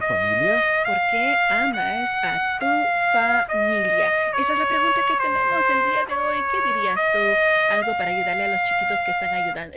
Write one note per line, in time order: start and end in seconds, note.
0.00 0.85 D#5
0.85 1.72 F5
1.73 2.60 F#5
2.60 3.47 F5
3.48 4.32 D#5
4.32 5.19 C#5
5.19 6.06 C5
6.09 6.96 C#5
6.96 7.81 D#5
7.81 9.55 F5